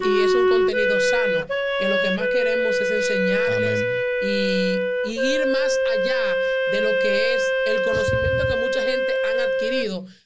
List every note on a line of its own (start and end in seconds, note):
0.00 0.71 F#4
0.71 1.44 B4
1.48 2.19 C#5
2.19 5.11 B4
5.16 9.87 C5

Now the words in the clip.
Y es un contenido sano que lo que más queremos es enseñarles y, y ir más allá de lo que es el conocimiento que mucha gente han adquirido